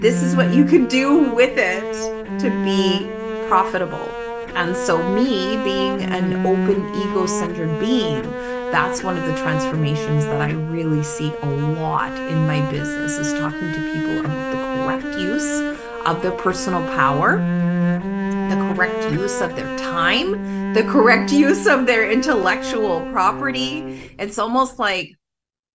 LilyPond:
\new Staff \with { instrumentName = "cello" } { \time 4/4 \tempo 4 = 80 f4 ais4 a4 g4 | a4 ais4 b4 c'4 | fis4 gis4 a4 b4 | c'4 a4 ais2 |
c'4 d'4 dis'4 c'4 | d'4 ais4 c'4 f4 | g4 a8 b8 c'4 g4~ | g4 c'2 c4 | }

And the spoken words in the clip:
this is what you can do with it to be profitable. And so, me being an open, ego centered being, that's one of the transformations that I really see a lot in my business is talking to people about the correct use of their personal power, the correct use of their time, the correct use of their intellectual property. It's almost like